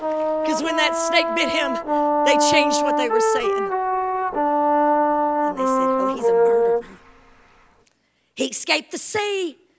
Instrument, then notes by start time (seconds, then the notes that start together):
trombone
0.00 D#4
0.62 E4
1.85 D4
3.09 A4
3.42 G4
3.70 F#4
4.34 D4
5.55 C4
6.20 A#3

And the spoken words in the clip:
Because when that snake bit him, they changed what they were saying. And they said, Oh, he's a murderer. He escaped the sea,